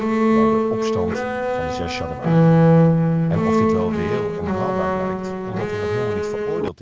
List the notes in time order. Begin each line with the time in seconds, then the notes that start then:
0.00 A3
1.14 B3
2.24 E3
3.36 A3
3.91 G#3
4.46 F#3
5.59 G#3